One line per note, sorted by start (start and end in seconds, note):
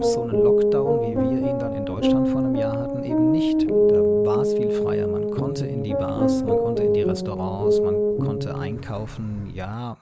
0.00 0.28 A#3
0.31 0.85 G#3
0.85 1.13 A#3
1.15 1.41 C4
1.41 1.97 C#4
2.01 2.53 C4
2.53 3.09 C#4
3.09 3.66 D#4
3.68 5.36 G#3
5.36 5.89 C#3
5.89 6.17 C#4
6.18 6.46 C4
6.47 6.74 A#3
6.74 7.02 G#3
7.02 7.59 F#3
7.60 8.16 G#3
8.18 8.74 C#3